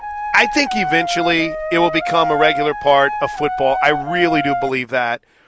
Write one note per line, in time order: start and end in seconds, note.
0.00 0.66 G#5
0.66 0.99 F#5
0.99 1.33 F5
1.35 2.00 D#5
2.00 2.68 F5
2.69 3.36 G#5
3.36 4.03 F#5
4.04 4.69 F5